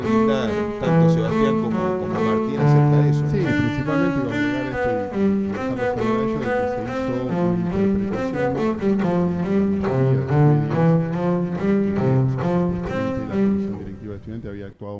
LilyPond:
\new Staff \with { instrumentName = "double bass" } { \time 4/4 \tempo 4 = 140 a4 gis4 e4 a4 | fis4 a4 d2 | d'4 cis'4 d'4 b4 | g4 c'8 b8 a4 b4 |
c'4 f4 g4 c'8 b8 | a8 g8 f4 g4 c4 | d4 e4 f4 g4 | c4 f4 c'4 g4 | }